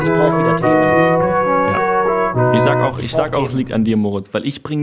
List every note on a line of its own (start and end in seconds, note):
0.00 0.58 E3
0.00 0.62 E4
0.00 0.32 G#4
0.00 0.29 B4
0.30 0.60 A#4
0.30 0.60 C#5
0.60 0.90 D#3
0.60 1.45 F#4
0.60 1.77 B4
0.60 1.20 D#5
0.90 1.20 E3
1.20 2.34 F#3
1.20 2.37 C#5
1.45 1.74 C#4
1.76 2.05 F#4
1.76 2.33 A#4
2.06 2.34 E4
2.33 2.92 B2
2.33 2.92 D#4
2.33 2.91 F#4
2.33 2.95 B4